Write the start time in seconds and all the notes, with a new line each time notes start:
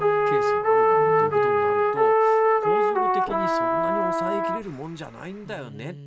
0.00 G#4
0.64 A4
1.31 G#4
1.96 A4
2.62 G#4
2.94 F#4
3.30 E4